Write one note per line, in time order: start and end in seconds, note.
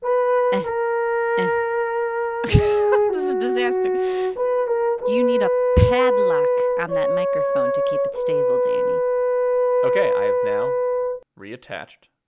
0.02 0.64 B4
0.64 2.51 A#4
2.51 3.09 G#4
3.09 4.34 F#4
4.36 4.67 B4
4.67 4.98 A#4
5.01 6.88 B4
6.88 8.12 C#5
8.14 11.23 B4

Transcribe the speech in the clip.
Eh, eh. this is a disaster. You need a padlock on that microphone to keep it stable, Danny. Okay, I have now reattached